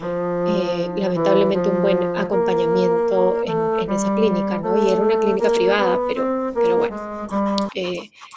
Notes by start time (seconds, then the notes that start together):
0.00 F3
1.15 E3
1.53 F3
2.30 A#3
3.46 A3
3.87 G3
4.62 A3
5.38 A#3
5.76 B3
6.14 C4
6.54 A#3
6.89 G#3
7.30 G3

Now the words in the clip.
eh, lamentablemente un buen acompañamiento en, esa clínica, ¿no? Y era una clínica privada, pero, pero bueno, eh,